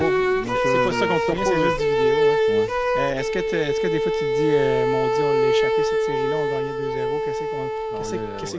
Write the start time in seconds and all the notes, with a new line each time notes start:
0.00 F#4
0.47 B4
0.90 A#4
1.37 B4
1.78 A4
2.68 B4
3.16 A4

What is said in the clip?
pas. C'est pas ça qu'on te c'est juste du vidéo. Ouais. Euh, est-ce que est-ce que des fois tu te dis euh, mon Dieu, on l'a échappé cette série-là, on gagnait 2-0, qu'est-ce qu'on On qu'est-ce qu'est-ce ouais.